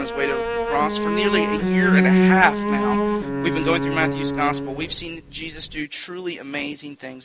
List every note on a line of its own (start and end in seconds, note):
0.00 0.79 A#3
0.79 1.59 G#3
1.61 2.41 F#3
2.41 3.21 G#3
3.21 4.81 C#3